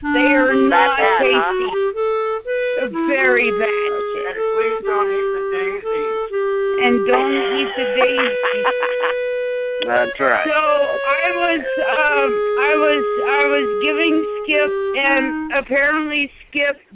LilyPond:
\new Staff \with { instrumentName = "clarinet" } { \time 4/4 \tempo 4 = 124 d'4 g'8 b'8 a'8 g'8 fis'8 g'8 | a'4 b'4 e'8 fis'8 gis'4~ | gis'4 a'4 g'2 | a'4 g'2. |
b'1~ | b'8 cis''8 dis''4 cis''2 | c''4 gis'2.~ | gis'2 g'4 dis'4 | }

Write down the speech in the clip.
They are not bad, huh? tasty. Very bad. And please don't eat the daisies. And don't eat the daisies. That's right. So I was um I was I was giving Skip and apparently Skip